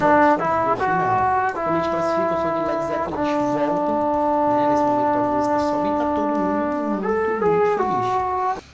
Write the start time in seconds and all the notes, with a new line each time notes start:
0.00 D4
0.39 E4
0.79 F#4
1.55 E4
3.15 D4
7.02 A4
7.41 G#4
7.78 F#4